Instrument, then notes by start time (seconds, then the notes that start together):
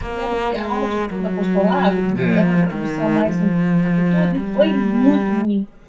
cello
0.01 A#3
0.55 G#3
1.10 F#3
2.15 F3
2.71 D#3
3.26 F3
4.36 G3